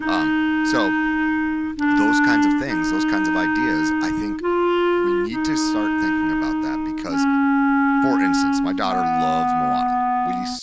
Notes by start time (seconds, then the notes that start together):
0.00 D#4
1.76 D4
2.66 D#4
4.40 F4
5.29 D#4
7.06 C#4
8.82 B3